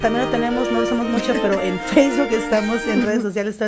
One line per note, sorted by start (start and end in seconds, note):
0.00 0.50 D#3
0.00 0.51 G4
0.00 1.28 A#4
0.00 0.49 D#5
0.50 1.01 A#3
0.50 1.00 F4
0.50 1.00 D5
1.00 1.53 C4
1.00 1.51 D#4
1.00 1.52 D#5
1.28 1.53 A4
1.53 1.79 A#3
1.53 1.79 D4
1.53 3.05 A#4
1.53 2.55 F5
1.79 2.04 C4
1.79 2.04 D#4
2.04 2.29 D4
2.04 2.29 F4
2.29 2.55 A#3
2.29 2.54 D4
2.55 3.05 D#4
2.55 2.83 D#4
2.55 3.05 G5
2.83 2.96 D4
2.96 3.05 D#4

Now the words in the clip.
También lo tenemos, no lo usamos mucho, pero en Facebook estamos en redes sociales todo